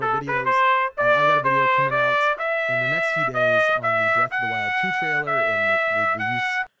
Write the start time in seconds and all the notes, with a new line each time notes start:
0.01 A4
0.27 B4
0.45 C5
0.97 D5
1.44 C5
1.90 D5
2.38 E5
3.33 D#5
3.82 E5
4.31 F#5
5.26 E5
6.18 F#5